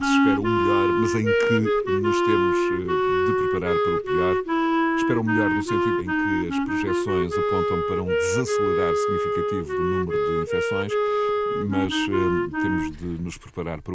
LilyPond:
\new Staff \with { instrumentName = "clarinet" } { \time 4/4 \tempo 4 = 149 cis'4 f'2 ais'4 | gis'8 fis'8 f'2 fis'4~ | fis'4 gis'4 fis'4 e'4~ | e'4 dis'4 f'4 dis'4 |
cis'8 dis'8 f'8 fis'8 gis'2 | ais'4 gis'2. | fis'4 gis'4 ais'4 gis'4~ | gis'4 cis'8 dis'8 f'4 dis'4 | }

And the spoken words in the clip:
que se espera o melhor, mas em que nos temos uh, de preparar para o pior. Espera o melhor no sentido em que as projeções apontam para um desacelerar significativo do número de infecções, mas eh, temos de nos preparar para